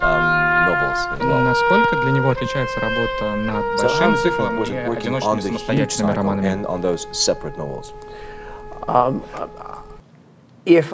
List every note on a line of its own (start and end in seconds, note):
0.00 1.16 F4
1.19 2.35 A#4
2.35 3.52 C5
3.52 4.70 A#4
4.70 9.99 G#4